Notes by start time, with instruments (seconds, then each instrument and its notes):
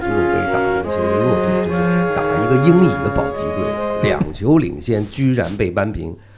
0.00 cello C#4, viola F4, saxophone G#4, clarinet F5
0.45 viola F#4, saxophone A#4
0.84 cello G#3, viola G#4, saxophone C5, clarinet D#5
1.25 cello F#3
1.66 cello F3, saxophone C#5, clarinet F5
2.07 cello D#3
2.49 cello C#3
3.33 cello G#3, clarinet D#5
3.75 saxophone C5
3.98 viola F#4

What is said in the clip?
足总杯打的那些个弱队，就是打一个英乙的保级队，两球领先，居然被扳平，